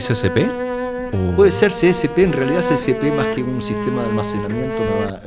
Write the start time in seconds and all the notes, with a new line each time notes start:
0.00 B3
1.13 A#3
2.26 B3
2.82 A3
3.36 G#3
4.51 A3